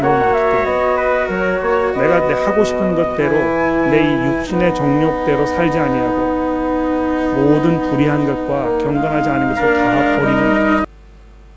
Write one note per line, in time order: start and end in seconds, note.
0.00 0.64 A#3
0.00 3.18 F#4
0.00 0.96 C#5
0.00 0.32 F#5
0.32 0.64 E5
0.64 1.28 B3
0.64 1.28 D#5
0.96 1.27 B4
1.27 1.60 F#3
1.27 1.59 A#4
1.27 1.93 C#5
1.61 1.93 A#3
1.61 1.91 C#5
1.91 2.55 B3
1.91 9.55 B4
1.91 3.19 D#5
2.55 3.18 B2
3.18 4.46 E3
3.18 4.46 E4
3.18 4.47 G#5
4.46 8.61 B3
4.46 9.56 D#4
4.46 8.92 F#5
8.61 8.93 A#3
8.92 9.57 G#3
8.92 10.19 F5
9.55 9.91 A#3
9.55 10.22 D4
9.55 10.83 A#4
9.91 10.21 G#3
10.21 10.84 G3
10.21 10.84 D#4
10.21 10.84 D#5